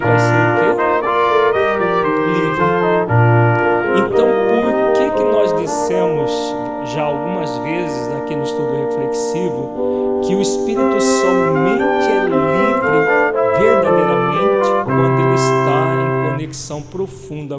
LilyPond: <<
  \new Staff \with { instrumentName = "trumpet" } { \time 4/4 \tempo 4 = 117 ais'4. c''8 d''4 dis''8 d''8 | c''2 ais'2 | dis''2 f''2~ | f''1~ |
f''1~ | f''4 e''4. f''8 g''4 | e''4 f''4 e''4 d''4~ | d''4 c''2. | }
  \new Staff \with { instrumentName = "horn" } { \time 4/4 f'2 ais'2~ | ais'4 a'4 f'2 | dis'8 f'8 g'4 c''4 ais'4~ | ais'1~ |
ais'2. g'4~ | g'1~ | g'4 a'8 b'8 c''4. b'16 a'16 | b'4 g'2. | }
  \new Staff \with { instrumentName = "trombone" } { \time 4/4 d'4. dis'8 f'4 g'4~ | g'4 f'8 dis'8 d'4. c'8 | ais4 dis'2 d'8 dis'8 | d'1~ |
d'1~ | d'4 c'2 d'4 | c'4. d'8 e'4 a'4 | g'8 f'8 e'2. | }
  \new Staff \with { instrumentName = "tuba" } { \time 4/4 ais,4 ais4. a8 g8 f8 | dis4 f4 ais,4 ais8 gis8 | g4 c'8 ais8 gis4 ais4~ | ais1~ |
ais2. b4~ | b4 c'2 b4 | c'8 b8 a4. g8 f4 | g4 c2. | }
>>